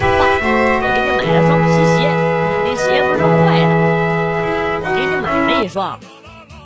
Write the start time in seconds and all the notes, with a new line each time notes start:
0.00 E4 G4 B4 E5
0.39 A3 F#4 C5
0.81 B3 B4 D#5
1.21 E3 G#4 E5
2.44 G#3
2.74 B3 F#4 D#5
3.18 E3 G#4 E5
4.43 E4
4.81 D#4 F#4 F#5
5.24 C#4 E4 E5
5.42 A#4